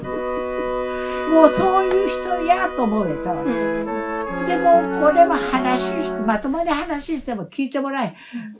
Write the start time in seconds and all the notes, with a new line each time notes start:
0.00 B3 F#4 B4 D#5
3.01 G#3 E4 B4
3.43 E3 G#4
3.84 A3 A4 C#5
4.25 F3 C#4 G#4
4.47 B4
4.69 F#3 A4
4.90 F#4
5.12 C#3 G#4
5.30 F4
5.42 B3
5.51 F#3 A3 C#4 F#4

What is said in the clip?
もうそういう人やと思うやつは。うんうんでもこれは話しまともに話しても聞いてもらえうん。